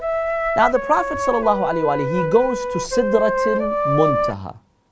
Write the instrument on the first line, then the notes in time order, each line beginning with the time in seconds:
flute
0.00 E5
0.73 C#5
1.42 B4
2.90 C5
3.59 D5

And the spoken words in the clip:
Now the Prophet ﷺ, he goes to Sidratil Muntaha